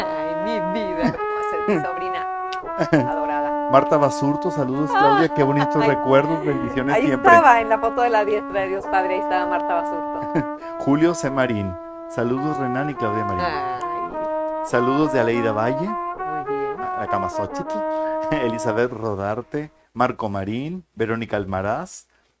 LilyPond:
\new Staff \with { instrumentName = "trombone" } { \time 4/4 \tempo 4 = 102 dis'2 gis'4 fis'4~ | fis'8 e'8 d'2. | cis'4 d'2 cis'4~ | cis'2. d'4~ |
d'2 e'2~ | e'4 fis'4 f'4 fis'8 f'8 | dis'4 f'8 dis'8 cis'8 dis'8 f'8 fis'8 | gis'8 fis'8 f'8 dis'16 cis'16 dis'2 | }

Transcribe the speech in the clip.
Ay, mi vida hermosa, es mi sobrina adorada. Marta Basurto, saludos Claudia, qué bonitos recuerdos, bendiciones siempre. Ahí estaba, en la foto de la diestra de Dios Padre, ahí estaba Marta Basurto. Julio C. Marín, saludos Renan y Claudia Marín. Ay. Saludos de Aleida Valle. Muy bien. La Cama Elizabeth Rodarte, Marco Marín, Verónica Almaraz,